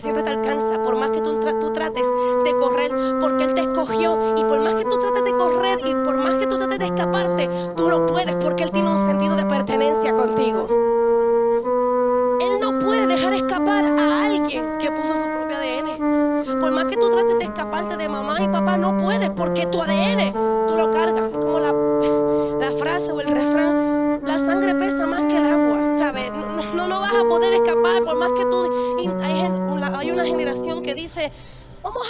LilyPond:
\new Staff \with { instrumentName = "bassoon" } { \time 4/4 \tempo 4 = 62 a2 b4 c'4 | a4 b4 c'4 f4 | e8 f8 g4 a4 ais4 | b4 c'4 d'4 dis'4~ |
dis'8 d'8 c'8 ais8 gis4 g4 | f8 g8 a4 d2 | d'4 cis'4 d'4 gis4 | ais4 b4 fis4 b,4 | }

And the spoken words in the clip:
siempre te alcanza. Por más que tú, tú, trates de correr, porque Él te escogió. Y por más que tú trates de correr y por más que tú trates de escaparte, tú no puedes porque Él tiene un sentido de pertenencia contigo. Él no puede dejar escapar a alguien que puso su propio ADN. Por más que tú trates de escaparte de mamá y papá, no puedes porque tu ADN tú lo cargas. Es como la, la frase o el refrán. La sangre pesa más que el agua, ¿sabes? No, no, vas a poder escapar por más que tú... Hay, hay una generación que dice, vamos